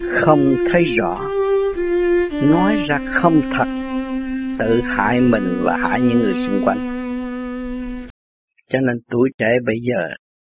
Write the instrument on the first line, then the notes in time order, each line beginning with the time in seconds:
viola
0.00 F4
1.16 G4
1.75 F4
2.30 D4
2.88 C4
4.62 B3